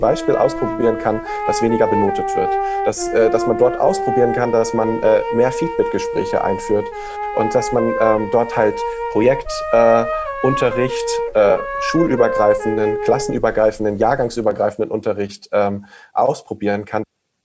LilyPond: \new Staff \with { instrumentName = "flute" } { \time 4/4 \tempo 4 = 143 e'2. gis'4 | a'4 g'2 f'4~ | f'4 g'4. ais'4.~ | ais'1~ |
ais'8 gis'2 c''4 ais'8~ | ais'2~ ais'8 dis''4.~ | dis''8 cis''4 c''8 ais'4 gis'8 cis''8~ | cis''8 c''16 ais'16 c''4 gis'2 | }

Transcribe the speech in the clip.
Beispiel ausprobieren kann, dass weniger benotet wird, dass, äh, dass man dort ausprobieren kann, dass man äh, mehr Feedback-Gespräche einführt und dass man ähm, dort halt Projekt äh, Unterricht, äh, schulübergreifenden, klassenübergreifenden, jahrgangsübergreifenden Unterricht ähm, ausprobieren kann.